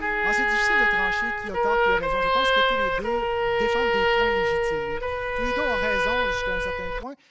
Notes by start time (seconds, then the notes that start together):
0.00 G#4
1.53 A#4
2.01 C5
3.03 A#4
5.01 B4